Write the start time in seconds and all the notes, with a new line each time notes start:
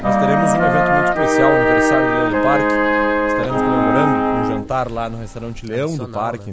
0.00 G3 A#3 D#4 D#5
0.58 F3 F4
1.14 D#3 D#4 G4
2.30 G#3 G#4 C5
3.47 G#2 C4 D#4 G#4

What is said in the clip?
nós teremos um evento muito especial, aniversário do Leão do Parque. Estaremos comemorando com um jantar lá no restaurante Leão do Parque, né?